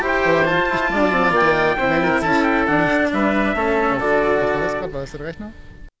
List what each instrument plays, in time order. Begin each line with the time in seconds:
0.00 bassoon E4, cello G4, oboe C5
0.06 trumpet G5
0.44 cello F4, bassoon F4, trumpet A5
0.69 bassoon E4
0.91 bassoon D4, oboe D5
1.11 bassoon C4
1.31 bassoon A#3, trumpet G5
1.77 bassoon C4, cello E4, oboe C5
2.02 oboe A#4
2.20 bassoon C#4, oboe A4, trumpet A5
2.43 trumpet G5
2.66 cello D4, bassoon D4, trumpet F#5
3.12 bassoon G3, oboe B4, trumpet E5
3.54 bassoon A3, cello C#4, oboe A4
4.00 bassoon D3, cello F#4, trumpet D5